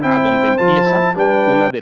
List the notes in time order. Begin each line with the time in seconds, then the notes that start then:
0.00 C4 E4 C5 G5
0.57 F3 F4 A5
0.85 E4
1.15 G3 D4 B4 G5